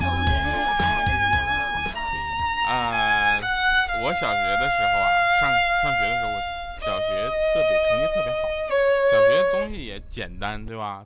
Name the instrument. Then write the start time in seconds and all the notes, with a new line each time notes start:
violin
0.00 G#5
1.94 A#5
2.92 G#5
3.42 F#5
3.88 F5
6.81 D#5
8.70 C#5